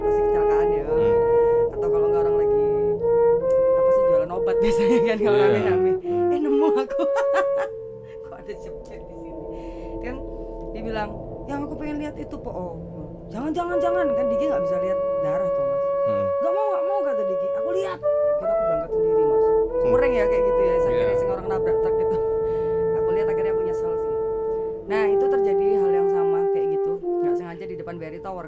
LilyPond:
\new Staff \with { instrumentName = "horn" } { \time 4/4 \tempo 4 = 70 gis'4 ais'4 gis'4. ais'8 | c''4 ais'4 gis'8 fis'8 f'8 gis'8 | cis''4 c''2.~ | c''1 |
cis''1~ | cis''4 d''8 e''8 a'4 b'4~ | b'4 a'2.~ | a'4 g'2~ g'8 f'8 | }